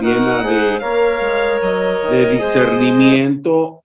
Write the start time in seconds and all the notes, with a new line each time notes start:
0.00 D#4 F#4 A#4 F#5
0.43 G#4 C5
0.79 A#3 A#4 C#5 F5
1.20 G#3
1.61 F#3 D#5
2.01 D#3
2.37 G#3 G#4 C5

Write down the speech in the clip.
llena de, de discernimiento,